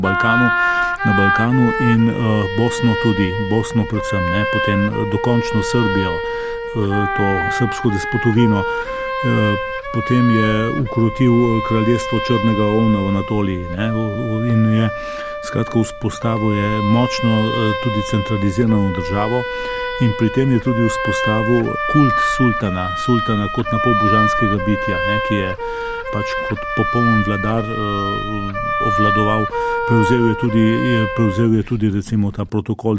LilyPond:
\new Staff \with { instrumentName = "oboe" } { \time 4/4 \tempo 4 = 61 f'4 g'8 a'8 ais'2 | c''4 ais'2 g'4 | gis'8 ais'8 c''4 cis''4 c''4~ | c''2 d''2~ |
d''8 c''2~ c''8 b'4~ | b'4 c''4 d''4 dis''4 | d''4 c''4 ais'8 c''8 d''4 | dis''4 d''4 ais'4 c''4 | }